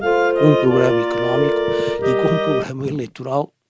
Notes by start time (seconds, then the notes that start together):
0.00 A3 F4 C5 F5
0.34 D#5
0.66 A#3 A#4 D5
1.33 A3
1.98 G3 G4 D#5